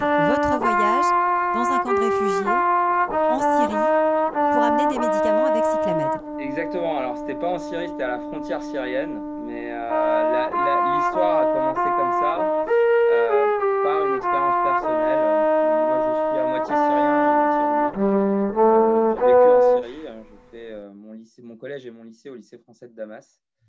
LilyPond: \new Staff \with { instrumentName = "trombone" } { \time 4/4 \tempo 4 = 97 d'4 f'2 g'4 | f'4 dis'8 d'8 dis'4 d'4 | dis'2 d'2~ | d'1 |
dis'4 f'4 dis'4 f'4 | dis'8 ais'4 gis'8 g'4 f'4 | dis'2. d'4~ | d'4 g4 a4 b4 | }